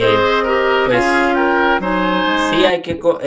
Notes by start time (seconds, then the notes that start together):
0.00 C4 G#4 C5 D#5
0.43 G4 A#4
0.89 C#4 F4 G#4 F5
1.34 A#4 G5
1.79 F#3 D#4 C5 G#5
2.25 G#3